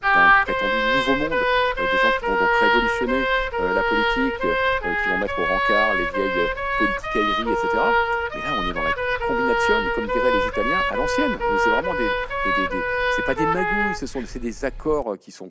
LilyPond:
\new Staff \with { instrumentName = "oboe" } { \time 4/4 \tempo 4 = 137 g'4 c''2 b'4 | c''4 ais'2 c''4 | ais'2 c''4 gis'4 | cis''2 c''4 cis''4 |
dis''4 ais'2 dis''4 | cis''8 b'8 ais'2 b'4 | cis''4 b'4 ais'4 b'4 | cis''4 b'4. a'8 gis'4 | }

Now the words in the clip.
d'un prétendu nouveau monde, euh, des gens qui vont donc révolutionner euh, la politique, euh, qui vont mettre au rencard les vieilles politicailleries, etc. Mais là, on est dans la combination, comme diraient les Italiens, à l'ancienne. C'est vraiment des, des, c'est pas des magouilles, ce sont c'est des accords qui sont